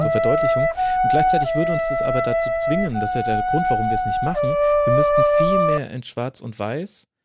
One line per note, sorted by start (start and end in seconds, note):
0.00 0.72 E5
0.74 1.44 F#5
1.44 2.88 E5
2.92 4.34 F#5
4.34 5.78 D5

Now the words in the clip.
zur Verdeutlichung. Und gleichzeitig würde uns das aber dazu zwingen, das ist ja der Grund, warum wir es nicht machen, wir müssten viel mehr in Schwarz und Weiß